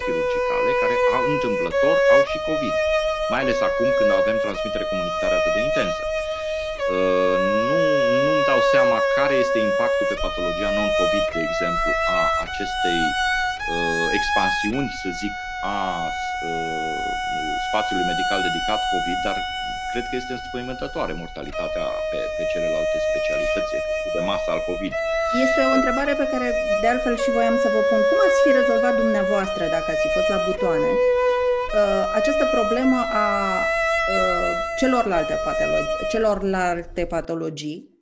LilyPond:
\new Staff \with { instrumentName = "violin" } { \time 4/4 \tempo 4 = 53 b'4. cis''8 dis''4 cis''4 | dis''2 cis''2~ | cis''4 dis''4 e''4 fis''4 | gis''4 fis''2.~ |
fis''2. dis''4~ | dis''2 e''4 dis''4 | cis''2 dis''4 b'4 | dis''4 e''2 dis''4 | }